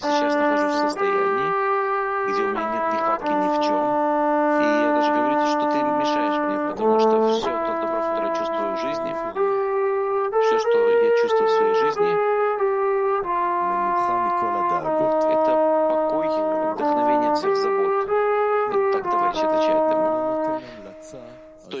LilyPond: \new Staff \with { instrumentName = "trombone" } { \time 4/4 \tempo 4 = 93 d'4. g'2~ g'8 | e'4 d'2.~ | d'2~ d'8 a4 e'8~ | e'2~ e'8 g'4. |
a'8 ais'4 a'4 gis'4 g'8~ | g'8 f'2~ f'8 dis'4~ | dis'2 d'4 g'4 | gis'4 g'8 f'8 dis'2 | }